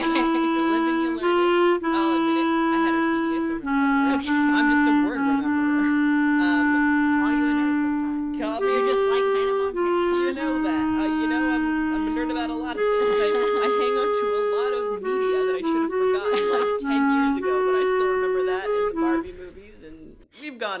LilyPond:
\new Staff \with { instrumentName = "clarinet" } { \time 4/4 \tempo 4 = 100 e'2 f'4 e'4~ | e'2 cis'4 d'4~ | d'8 cis'8 d'2.~ | d'2~ d'16 g'4.~ g'16~ |
g'16 f'4 dis'2~ dis'8.~ | dis'4~ dis'16 gis'2~ gis'8.~ | gis'4 fis'4 e'8 fis'8 gis'4 | cis'4 fis'2 gis'8 e'8 | }